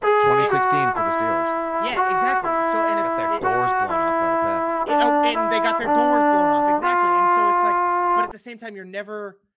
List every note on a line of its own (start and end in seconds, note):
0.02 0.49 G#4
0.49 0.95 F#4
0.95 1.93 E4
1.96 2.43 F#4
2.43 3.41 E4
3.43 3.89 F#4
3.89 4.87 E4
4.88 5.33 D4
5.33 5.82 E4
5.85 6.82 D4
6.82 8.28 F4